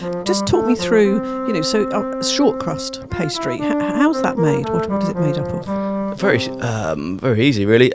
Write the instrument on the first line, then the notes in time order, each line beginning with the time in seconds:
bassoon
0.00 F3
0.24 G3
0.50 A3
0.77 F3
1.01 C4
3.09 F4
3.33 E4
3.58 D4
4.11 C4
4.35 A#3
4.62 A3
4.88 G3
5.13 F3
5.65 G3
6.16 C3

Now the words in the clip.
Just talk me through, you know, so uh, short crust pastry. H- how's that made? What what is it made up of? Very, um, very easy, really.